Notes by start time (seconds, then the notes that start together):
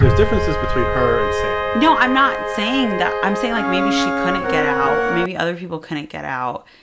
0.00 G#3 G#4 C5 D#5
3.53 C#4 C#5 F5
4.40 C4 A#4 F#5
4.87 A#3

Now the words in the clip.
There's differences between her and Sam. No, I'm not saying that. I'm saying like maybe she couldn't get out, or maybe other people couldn't get out